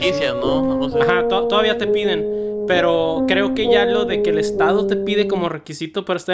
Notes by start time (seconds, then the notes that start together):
0.00 C#4
0.46 C4
0.91 A#3
1.81 G#3
2.73 C#4
3.14 C4
3.64 A#3
4.09 G#3
4.55 G3